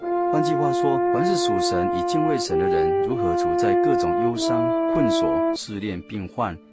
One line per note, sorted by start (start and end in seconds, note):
0.01 2.48 F4
2.48 3.09 G4
3.09 4.33 F4
4.33 5.56 E4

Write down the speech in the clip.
换句话说，凡是属神以敬畏神的人，如何处在各种忧伤、困锁、试炼、病患、